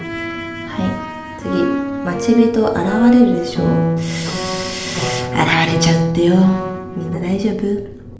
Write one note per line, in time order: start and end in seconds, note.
0.00 0.70 E4
0.70 1.41 D#4
1.41 2.11 C#4
2.11 2.83 A#3
2.86 3.56 B3
3.56 4.27 E3
4.30 4.98 F#3
4.98 5.69 B2
5.70 6.42 E3
6.42 7.14 F#3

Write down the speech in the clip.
はい。次。待ち人現れるでしょう。現れちゃってよ。みんな大丈夫？